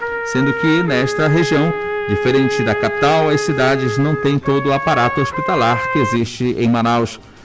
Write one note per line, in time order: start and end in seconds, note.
0.00 0.87 A#4
0.87 4.40 G#4
4.43 5.31 C#5
5.32 6.16 C5